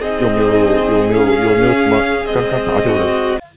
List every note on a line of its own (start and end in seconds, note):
0.00 1.12 C4
0.00 1.12 D#4
0.00 2.83 G#4
0.00 1.13 D#5
1.12 2.25 C#4
1.12 2.25 F5
2.25 3.40 G#3
2.25 3.38 C4
2.25 3.38 D#5
2.86 3.40 F#4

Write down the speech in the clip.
有没有有没有有没有什么干干啥救的？